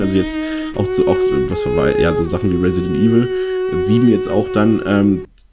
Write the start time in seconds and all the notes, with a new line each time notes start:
0.00 D#4
0.74 F#4
1.50 G#4
2.25 F#4